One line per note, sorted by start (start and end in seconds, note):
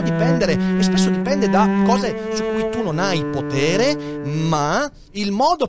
0.00 0.41 E3
0.43 1.25 F#3
1.26 2.04 G3
2.04 2.86 A3
2.87 4.51 D3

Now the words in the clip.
dipendere e spesso dipende da cose su cui tu non hai potere, ma il modo